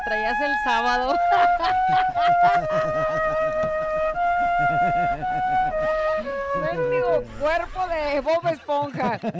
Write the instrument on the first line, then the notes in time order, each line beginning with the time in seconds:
flute
0.00 G#5
1.07 F5
1.60 F#5
2.13 F5
2.61 D#5
4.13 F5
5.19 F#5
5.70 D#5
6.23 C#5
6.74 B4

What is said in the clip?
traías el sábado. Mendigo cuerpo de Bob Esponja